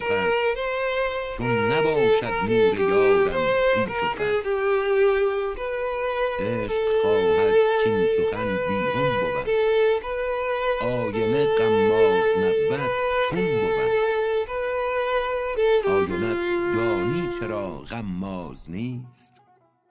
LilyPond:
\new Staff \with { instrumentName = "violin" } { \time 4/4 \tempo 4 = 108 ais'4 c''4. ais'4 a'8 | ais'8 a'8 g'4 c''4 ais'8 gis'8 | g'2 b'2 | a'2. b'4~ |
b'4 a'4 b'2 | a'2. b'4 | a'2 b'2 | a'8 g'8 f'2. | }